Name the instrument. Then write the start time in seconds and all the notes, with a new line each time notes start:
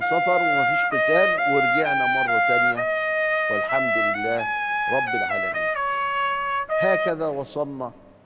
trumpet
0.00 F5
0.91 D#5
1.37 F5
1.84 G5
2.27 F5
2.76 D#5
3.68 E5
4.14 F#5
4.38 G#5
5.07 F#5
5.30 E5
5.53 D#5
5.75 C#5
6.69 D#5